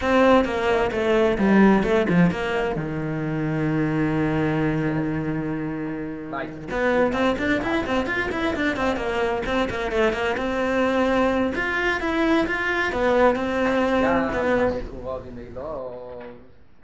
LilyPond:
\new Staff \with { instrumentName = "cello" } { \time 4/4 \tempo 4 = 130 c'4 ais4 a4 g4 | a8 f8 ais4 dis2~ | dis1~ | dis2~ dis8 b4 c'8 |
d'8 e'8 c'8 f'8 e'8 d'8 c'8 ais8~ | ais8 c'8 ais8 a8 ais8 c'4.~ | c'4 f'4 e'4 f'4 | b4 c'2 b4 | }